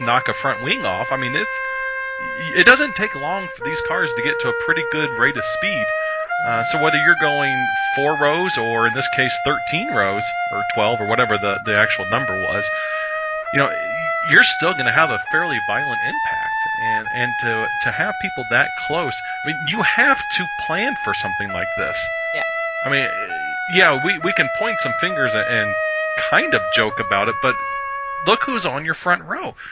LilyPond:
\new Staff \with { instrumentName = "trumpet" } { \time 4/4 \tempo 4 = 67 c''1 | ais'2 dis''4 f''4 | g''4 gis''4 f''2~ | f''4 dis''2 e''4 |
fis''4 gis''4 a''4 gis''4 | fis''2 gis''2 | e''2 fis''4 e''4 | dis''2 cis''2 | }